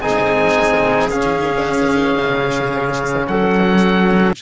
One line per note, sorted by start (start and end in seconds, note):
0.00 1.09 C4
0.00 1.10 D#4
0.00 3.28 G#4
0.00 1.10 G#5
1.09 2.17 C#4
1.09 4.33 C#4
1.09 3.27 F5
2.17 3.27 C#3
3.27 4.33 F#3
3.27 4.33 A4
3.27 4.33 F#5